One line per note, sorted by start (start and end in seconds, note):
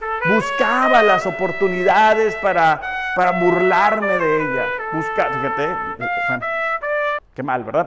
0.01 0.21 A4
0.21 0.40 B4
0.40 0.80 C#5
0.80 1.20 D#5
1.21 2.81 E5
2.81 3.21 F#5
3.22 4.01 E5
4.01 4.19 D5
4.19 4.39 C5
4.39 4.78 B4
4.78 5.98 A4
5.99 6.39 F5
6.40 6.80 E5
6.81 7.19 D5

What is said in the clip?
Buscaba las oportunidades para, para burlarme de ella. Busca, fíjate, bueno, qué mal, ¿verdad?